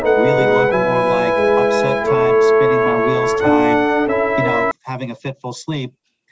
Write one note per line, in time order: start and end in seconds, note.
0.00 0.37 A3
0.00 0.67 D#4
0.00 2.04 B4
0.00 0.71 F#5
0.37 0.71 G#3
0.70 1.36 F#3
0.70 3.40 E4
0.70 2.06 G#5
1.36 2.03 G#3
2.03 3.38 A3
2.03 4.41 A4
2.03 3.39 C#5
3.39 4.07 D4
3.39 4.06 D4
3.39 4.07 F#5
4.06 4.71 C#4
4.06 4.71 E4
4.06 4.71 E5
4.41 4.71 A#4